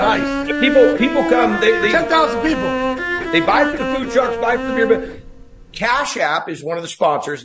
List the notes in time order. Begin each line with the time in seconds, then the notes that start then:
0.00 C#4
0.46 D4
0.98 E4
1.49 F4
1.99 A#3
2.50 C4
2.97 F4
3.24 E4
3.51 D4
3.77 C4
4.04 A#3
4.54 C4